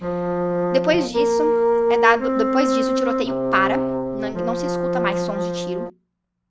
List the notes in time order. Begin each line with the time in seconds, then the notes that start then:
0.00 F3
1.13 A#3
2.18 C4
3.24 C3
4.33 F3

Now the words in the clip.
Depois disso, é dado, depois disso o tiroteio para, não, não se escuta mais sons de tiro.